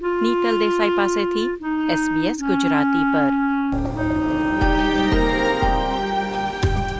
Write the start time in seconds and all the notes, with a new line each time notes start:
0.00 F4
1.59 D#4
2.37 C#4
3.93 D#4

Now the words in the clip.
નીતલ દેસાઈ પાસેથી SBS ગુજરાતી પર.